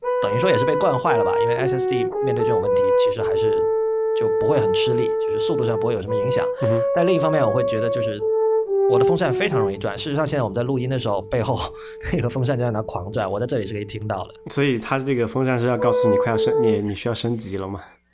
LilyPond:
\new Staff \with { instrumentName = "horn" } { \time 4/4 \tempo 4 = 114 b'2 ais'4 fis'4 | gis'8 a'8 b'4 a'2~ | a'2.~ a'8 b'8~ | b'8 cis''2. a'8~ |
a'8 g'4 fis'8 g'8 a'4.~ | a'1~ | a'1~ | a'2 b'4 a'4 | }